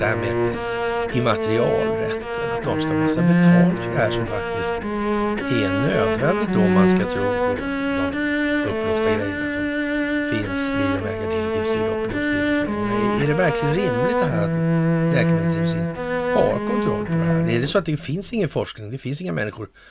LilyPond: \new Staff \with { instrumentName = "cello" } { \time 4/4 \tempo 4 = 109 ais,4 ais4 a2 | ais8. dis4 f4 ais,4 ais16~ | ais8. gis4 cis'4 a8 gis8 fis16~ | fis8. b4 cis'4 d'4 a16~ |
a8. d'2~ d'16 cis'4 | a2 d'4 gis4 | ais4 b4 e2~ | e4 b4 gis4 e4 | }